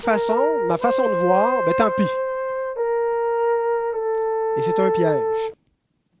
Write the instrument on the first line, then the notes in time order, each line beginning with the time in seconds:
horn
0.03 A#4
0.80 C5
2.76 A#4
3.93 A4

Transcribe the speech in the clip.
façon, ma façon de voir, ben tant pis. Et c'est un piège.